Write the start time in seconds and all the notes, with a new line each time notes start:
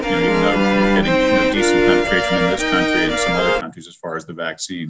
0.00 A#3 D4 A#4 F5
0.26 G#3
0.51 G3 B4
1.02 C4 D#4 C5 G5
1.53 D4 F4 A#4 F5
2.05 A#3 A#4 D5
2.58 D#4 D#5 G5
3.08 A#3 D5 F5
3.34 G#4 C5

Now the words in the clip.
You know, even though we're getting you know decent penetration in this country and some other countries as far as the vaccine.